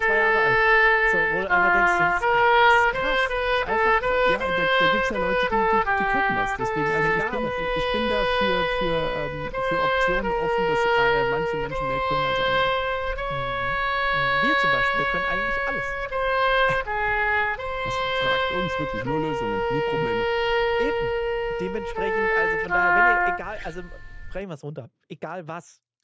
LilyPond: \new Staff \with { instrumentName = "oboe" } { \time 4/4 \tempo 4 = 82 a'2 f'4 ais'4 | c''8 b'8 a'8 b'8 c''4 b'8 a'8 | g'4 a'4 b'2~ | b'4 c''4 ais'2 |
c''2 cis''2~ | cis''2 c''4 gis'4 | c''2 ais'2~ | ais'2 a'4 f'4 | }